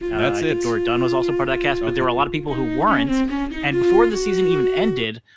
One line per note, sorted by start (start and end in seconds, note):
0.01 2.47 F4
2.49 2.88 D#4
2.88 3.08 C#4
3.08 3.28 C4
3.29 3.50 C#4
3.50 3.71 D#4
3.71 4.12 F4
4.12 5.04 F#4